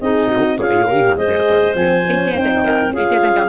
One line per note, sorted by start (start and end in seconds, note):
0.00 0.59 C4
0.00 0.57 D#4
0.00 0.27 G#4
0.00 0.59 D#5
0.27 0.57 F#4
0.57 1.15 C#4
0.57 0.87 F4
0.57 0.85 G#4
0.57 1.16 F5
0.85 1.17 G4
0.85 1.14 A#4
1.15 1.74 G#3
1.15 1.74 G#4
1.15 2.63 C5
1.15 1.75 D#5
1.74 2.33 F3
1.74 2.03 C4
1.74 2.34 G#5
2.07 2.31 C#4
2.31 2.91 C4
2.31 2.90 D#4
2.31 2.94 G5
2.63 2.93 A#4
2.91 3.48 C#4
2.91 3.48 F4
2.91 3.48 G#4
2.91 3.48 F5